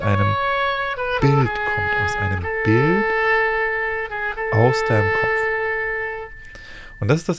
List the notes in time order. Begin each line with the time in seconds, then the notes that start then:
0.00 C#5
0.97 B4
1.21 A4
1.44 G#4
2.42 A4
4.10 G#4
4.36 A4